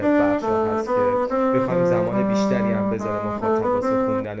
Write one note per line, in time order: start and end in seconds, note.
0.01 0.41 D4
0.41 0.83 A3
0.85 1.28 B3
1.29 1.68 C4
1.68 2.10 F3
2.10 2.95 G3
2.98 3.40 G#3
3.40 3.61 A3
3.61 3.81 B3
3.81 4.23 C4